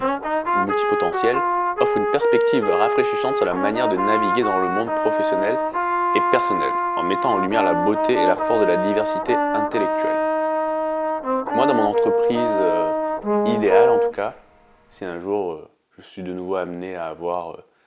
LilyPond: \new Staff \with { instrumentName = "trombone" } { \time 4/4 \tempo 4 = 136 cis'8 dis'8 f'8 gis'4 fis'8 f'4 | gis'4 ais'4 gis'2 | cis'8 dis'8 f'4 fis'4 dis'4~ | dis'4 f'2.~ |
f'4 d'4 dis'8 d'8 dis'4~ | dis'4 d'4 dis'2~ | dis'4. c'8 d'4 ais4 | dis'2 gis4 ais4 | }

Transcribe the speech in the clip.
ou multipotentiel, offre une perspective rafraîchissante sur la manière de naviguer dans le monde professionnel et personnel, en mettant en lumière la beauté et la force de la diversité intellectuelle. Moi, dans mon entreprise euh, idéale, en tout cas, si un jour euh, je suis de nouveau amené à avoir euh,